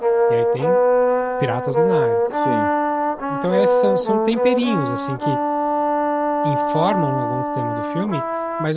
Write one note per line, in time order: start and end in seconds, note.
0.00 0.58 A#3
0.61 1.72 B3
1.72 2.30 A#3
2.30 3.17 D4
3.19 3.48 C#4
3.48 4.04 B3
4.04 4.32 A3
4.33 4.62 B3
4.62 5.19 C#4
5.19 8.07 D4
8.10 8.68 E4